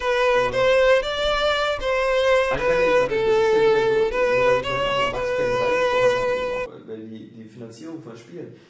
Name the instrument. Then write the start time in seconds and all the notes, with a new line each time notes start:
violin
0.00 B4
0.52 C5
1.02 D5
1.80 C5
2.57 B4
3.09 A4
4.11 B4
4.63 C#5
5.13 B4